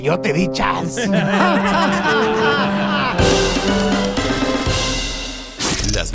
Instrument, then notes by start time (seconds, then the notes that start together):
bassoon
0.00 C3
1.03 G3
2.05 A3
2.54 G3
3.10 F3
3.62 G3